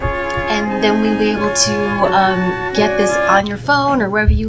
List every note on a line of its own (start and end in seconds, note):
0.00 0.66 C#4
0.00 0.67 F4
0.00 1.34 G#4
0.00 0.66 C#5
0.66 1.34 C4
0.66 1.35 D#4
0.66 2.04 G#5
1.35 2.05 C#4
1.35 2.03 F4
1.35 2.71 C#5
2.04 2.72 F#3
2.04 3.08 F#4
2.04 2.72 A5
2.72 3.40 C#4
2.72 3.41 D5
2.72 3.41 G#5
3.08 3.41 F4